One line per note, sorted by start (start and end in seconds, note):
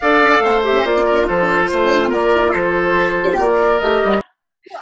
0.00 0.39 D4
0.00 0.63 A4
0.00 0.43 D5
0.00 0.62 F5
0.39 0.81 A3
0.39 1.05 C5
0.63 0.84 G4
0.63 0.85 E5
0.84 1.26 A#3
0.84 3.80 F4
0.84 1.27 D5
1.05 1.26 A#4
1.28 1.71 F3
1.28 1.70 A4
1.28 2.12 C5
1.70 2.10 A3
1.70 2.09 C5
2.09 2.53 A#3
2.09 2.51 A#4
2.09 2.53 D5
2.51 3.38 F3
2.51 3.36 A4
2.51 3.37 C5
3.38 3.81 A#3
3.38 4.21 A#4
3.38 3.79 D5
3.79 4.02 A3
3.79 4.21 G4
3.79 4.21 D#5
4.04 4.21 G3